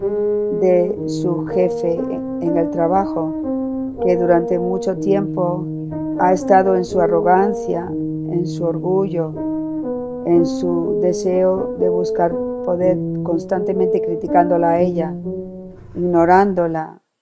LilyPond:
\new Staff \with { instrumentName = "tuba" } { \time 4/4 \tempo 4 = 122 gis2 dis4 ais4 | c'4 d'4 dis'4 c'4 | ais2 dis2 | dis'8 d'8 c'8 ais8 gis4 ais4 |
dis2. dis'4 | b4 c'4 gis4 cis'8 b8 | a4 b4 e4 fis8 gis8 | a4 d'4 f4 fis4 | }